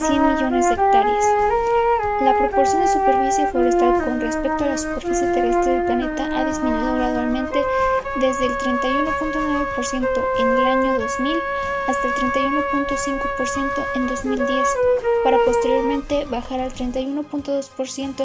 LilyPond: \new Staff \with { instrumentName = "flute" } { \time 4/4 \tempo 4 = 120 dis'4 f'8 g'8 gis'4 ais'4 | gis'4 g'2 f'4 | dis'2 f'2 | dis'2. c''4 |
cis''1 | c''2 cis''2~ | cis''1~ | cis''8 gis'16 cis''8. b'8 ais'2 | }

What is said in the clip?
100 millones de hectáreas. La proporción de superficie forestal con respecto a la superficie terrestre del planeta ha disminuido gradualmente desde el 31.9% en el año 2000 hasta el 31.5% en 2010, para posteriormente bajar al 31.2%